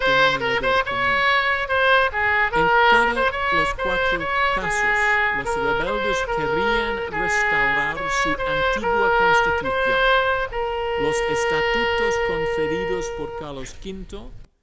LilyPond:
\new Staff \with { instrumentName = "oboe" } { \time 4/4 \tempo 4 = 143 c''4 ais'8 c''8 cis''2 | c''4 gis'4 ais'4. c''8 | cis''4 c''4 cis''4 gis'4~ | gis'4 ais'4 c''4 ais'4~ |
ais'4 gis'2 cis''4 | c''4 ais'2 c''4~ | c''4 ais'2.~ | ais'1 | }